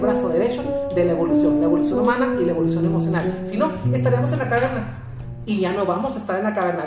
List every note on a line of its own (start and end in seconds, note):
0.00 0.64 B3
0.64 1.27 C#4
1.27 1.91 D4
1.92 2.56 B3
2.56 3.19 E3
3.21 3.83 F#3
3.83 4.47 B2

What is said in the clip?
brazo derecho de la evolución. La evolución humana y la evolución emocional. Si no, estaríamos en la caverna. Y ya no vamos a estar en la caverna.